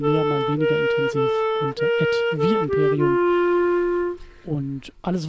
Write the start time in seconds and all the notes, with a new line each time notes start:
0.00 A4
0.57 A#4
1.13 A4
1.76 A#4
2.36 A4
2.67 G4
2.96 F4